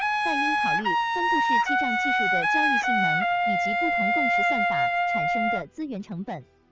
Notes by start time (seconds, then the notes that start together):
0.00 G#5
0.84 A#5
1.65 F#5
2.42 G#5
2.82 F#5
3.21 F5